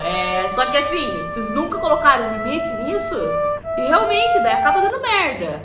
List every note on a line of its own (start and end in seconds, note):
0.00 1.70 D5
1.73 3.16 E5
3.16 3.59 D5
3.63 4.05 E5
4.05 4.47 F5
4.47 4.90 G5